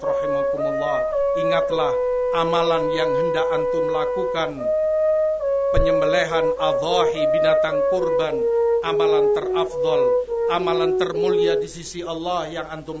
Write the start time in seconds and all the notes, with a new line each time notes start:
0.00 C#5
0.57 D#5
1.12 C#5
1.69 B4
4.57 D#5
5.39 C#5
6.29 B4
6.56 C#5
6.87 A#4
7.14 D#5
7.69 C#5
7.97 B4
8.28 A#4
8.84 G#4
9.40 F#4
9.69 B4
10.27 A#4
10.55 F#4
11.11 G#4